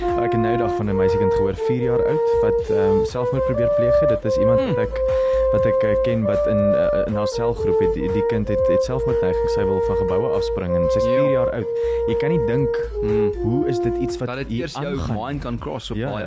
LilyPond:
\new Staff \with { instrumentName = "horn" } { \time 4/4 \tempo 4 = 135 f'2 ais'4. a'8 | ais'2 a'4 b'8 c''8 | d''4. c''4 b'8 c''4~ | c''2 d''2 |
c''8 ais'8 a'4 ais'4 c''4 | ais'1 | c''2 ais'2~ | ais'4 gis'4 f'2 | }